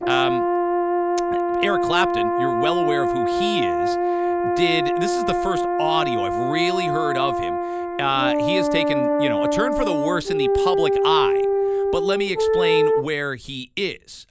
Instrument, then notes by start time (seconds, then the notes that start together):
horn
0.01 F4
8.14 D4
10.25 G4
12.34 A4